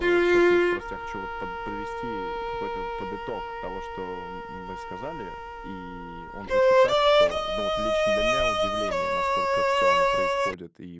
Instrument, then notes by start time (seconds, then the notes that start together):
violin
0.00 F4
0.79 A#4
6.49 C5
6.88 D5
7.30 D#5
8.90 C#5